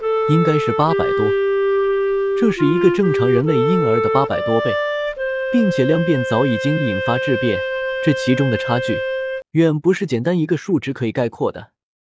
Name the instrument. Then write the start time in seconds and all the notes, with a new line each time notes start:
clarinet
0.00 A4
0.86 G4
2.56 F4
2.99 G4
3.43 A4
4.29 D5
5.16 C5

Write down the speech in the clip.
应该是八百多，这是一个正常人类婴儿的八百多倍。并且量变早已经引发质变，这其中的差距远不是简单一个数值可以概括的。